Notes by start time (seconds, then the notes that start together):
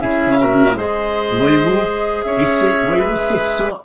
0.00 C#4 E4 G#4 E5
0.38 F#4 A#4
0.75 G#3 G#4 C5 D#5
2.22 C#4 C#5 E5
2.98 G#3 B4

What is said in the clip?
extraordinaire. Voyez-vous? Et c'est, voyez-vous, c'est ça